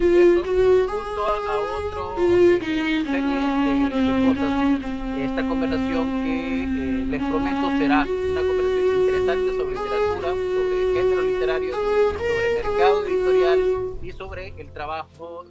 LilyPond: \new Staff \with { instrumentName = "viola" } { \time 4/4 \tempo 4 = 138 f'4 fis'4 gis'2~ | gis'4 f'4 dis'4 cis'4~ | cis'4 c'4 cis'4 c'4~ | c'1~ |
c'8 cis'2 fis'4.~ | fis'2~ fis'8 gis'4 fis'8~ | fis'2. gis'4 | ais'4 gis'4 fis'2 | }